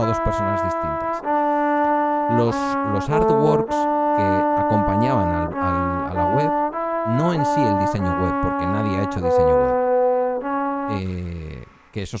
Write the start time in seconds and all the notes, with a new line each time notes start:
0.00 E4
1.23 D4
2.49 C#4
3.08 A3
3.67 D4
5.51 C#4
6.13 D4
6.72 E4
7.36 D4
7.97 C#4
9.19 B3
10.41 C#4